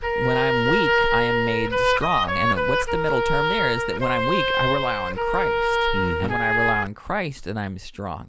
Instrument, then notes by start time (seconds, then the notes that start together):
oboe
0.02 A#4
1.70 B4
2.01 D#5
2.27 C#5
2.56 B4
2.87 A#4
4.00 C5
5.16 A#4
6.29 G#4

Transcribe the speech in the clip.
When I'm weak, I am made strong. And what's the middle term there is that when I'm weak, I rely on Christ. And mm-hmm. when I rely on Christ, then I'm strong.